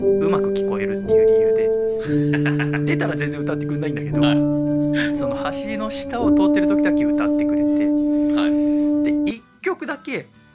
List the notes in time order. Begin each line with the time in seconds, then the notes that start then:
0.00 G3
1.06 A3
2.05 D3
4.12 D4
5.16 C#4
6.22 D4